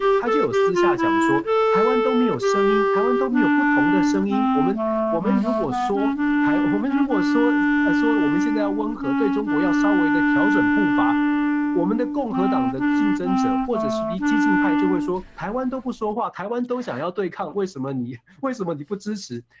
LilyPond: \new Staff \with { instrumentName = "clarinet" } { \time 4/4 \tempo 4 = 127 g'8 a'8 g'8 f'8 e'4 a'4~ | a'4 g'2 d'4~ | d'4 c'4 a4 g8 a8 | b8 cis'8 d'4. cis'8 d'4~ |
d'2. cis'4 | d'1~ | d'2 c'4 d'4 | c'4 a4 d'2 | }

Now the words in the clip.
他就有私下讲说，台湾都没有声音，台湾都没有不同的声音。我们我们如果说台，我们如果说呃说我们现在要温和，对中国要稍微的调整步伐。我们的共和党的竞争者或者是比激进派就会说，台湾都不说话，台湾都想要对抗，为什么你 为什么你不支持？